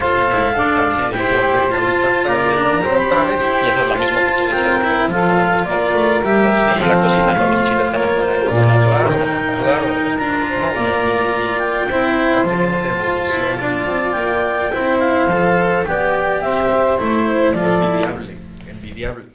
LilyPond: <<
  \new Staff \with { instrumentName = "clarinet" } { \time 4/4 \tempo 4 = 106 f''2 g''4 a''4 | ais''4~ ais''16 b''8 g''4~ g''16 a''4 | g''4 f''4 d''4 e''4 | f''2 cis''8 c''8 d''4 |
g''2 ais''2~ | ais''8 g''4. a''2~ | a''4 g''4. f''4. | g''4 e''4 c''4 d''4 | }
  \new Staff \with { instrumentName = "saxophone" } { \time 4/4 c''4 d''4 c''2 | d''4 c''2. | ais'4 a'4 ais'2 | a'4 c''4 ais'2~ |
ais'2~ ais'8 c''8 d''4~ | d''4 c''2. | d''2 c''2 | d''4 c''2 a'4 | }
  \new Staff \with { instrumentName = "cello" } { \time 4/4 a'2 g'4 f'4~ | f'8 d'8 g'2 f'4~ | f'8 e'8 f'2 g'4 | c'4 f'2. |
dis'2 f'2~ | f'4 e'4 f'2~ | f'2 e'4 a'4 | g'2 e'4 f'8 e'8 | }
  \new Staff \with { instrumentName = "double bass" } { \time 4/4 f'8 e'8 d'4 e'4 f'4 | ais4 c'8 d'8 e'4 f'4 | c'4 f4 ais8 a8 g4 | f4 a4 ais4 ais,4 |
dis4 dis'4 d'4 ais4~ | ais4 c'4 f4 f'8 e'8 | d'8 c'8 ais4 c'4 f4 | b4 c'4 a4 f4 | }
>>